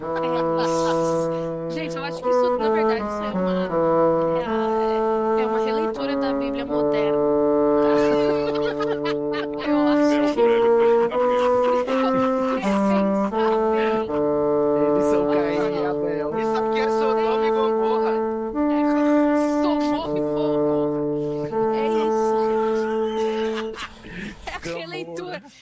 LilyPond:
\new Staff \with { instrumentName = "bassoon" } { \time 4/4 \tempo 4 = 81 e2. b8 a8 | gis8 fis8 e4 a2 | cis4 d2.~ | d4 d'4 ais4 b4 |
c'4 g4 a4 d4~ | d2 a2~ | a4 d'2 d4~ | d4 a2. | }